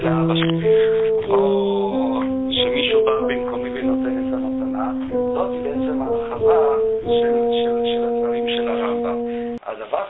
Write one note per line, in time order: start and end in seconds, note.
0.01 0.62 E3
0.62 1.25 A3
1.26 1.90 G3
1.90 2.54 C4
2.56 2.88 B3
2.88 3.19 A3
3.19 3.81 B3
3.81 5.08 C4
5.11 5.74 B3
5.74 6.06 C4
6.06 6.38 A#3
6.39 7.02 A3
7.05 9.58 A#3